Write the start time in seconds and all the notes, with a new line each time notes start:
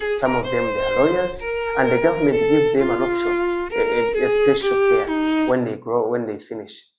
0.00 G#4
0.25 A#4
0.43 C5
1.39 A#4
2.31 A4
2.79 F4
3.70 A#4
4.14 G#4
4.61 G4
5.07 D#4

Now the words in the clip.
Some of them, they are lawyers. And the government give them an option, a, a, special care when they grow, when they finish.